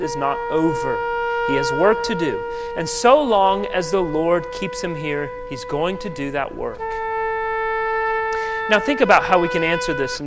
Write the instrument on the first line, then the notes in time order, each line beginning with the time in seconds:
oboe
0.00 A#4
3.40 B4
6.78 A4
9.04 B4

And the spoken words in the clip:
is not over. He has work to do. And so long as the Lord keeps him here, he's going to do that work. Now, think about how we can answer this in